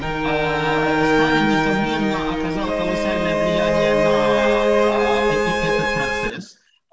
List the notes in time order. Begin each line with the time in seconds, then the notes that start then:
0.00 D#3 D#4 A#4 G5
2.62 G#3 C5 D#5
3.68 G#4
4.98 G#5